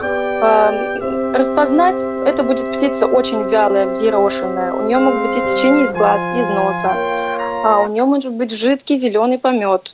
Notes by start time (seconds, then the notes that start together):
0.00 B3 G4 D5 G5
1.00 C4 C5 E5
4.92 G#3 C4 F5
5.43 G3
5.92 F3 F4 G#5
6.88 A#3 C#5 G5
7.38 A#5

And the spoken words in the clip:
Распознать это будет птица очень вялая, взъерошенная. У нее могут быть истечения из глаз, из носа. А у нее может быть жидкий зеленый помет.